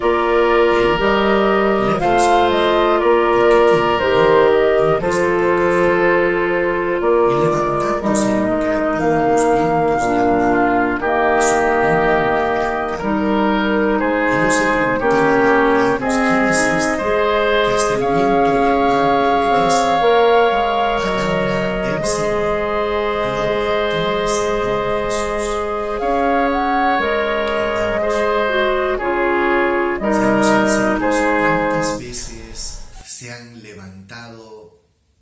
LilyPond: <<
  \new Staff \with { instrumentName = "flute" } { \time 4/4 \tempo 4 = 60 d''4 dis''4 f''8 dis''8 d''4 | c''8 dis''8 c''2 d''4 | dis''4 f''2 dis''4~ | dis''4 ais'4 c''4 cis''4 |
dis''2 f''2~ | f''4 dis''2.~ | dis''2 f''8 fis''8 dis''4~ | dis''4 cis''4 dis''4 c''4 | }
  \new Staff \with { instrumentName = "oboe" } { \time 4/4 ais'2 c''4 ais'4~ | ais'4 a'2 ais'4~ | ais'2~ ais'8 f'8 g'4~ | g'4 ais'4 gis'4 g'4 |
gis'4 c''4 cis''2~ | cis''2 c''2~ | c''2 cis''2 | c''4 gis'4 ais'4 gis'4 | }
  \new Staff \with { instrumentName = "clarinet" } { \time 4/4 f'4 g'4 f'2 | g'4 f'2. | dis'2 d'4 ais4~ | ais4 dis'2 cis'4 |
c'8 dis'8 gis'2. | ais'2 gis'2~ | gis'2. ais'4 | gis'8 fis'8 f'4 dis'2 | }
  \new Staff \with { instrumentName = "bassoon" } { \time 4/4 ais4 g4 a4 ais4 | dis4 f2 ais8 gis8 | g8 gis8 ais4 ais,4 dis4~ | dis4 g4 gis4 ais4 |
c'4 gis4 cis'4. c'8 | ais8 gis8 fis4 gis2~ | gis2 cis'4 gis4~ | gis4 cis4 g4 gis4 | }
>>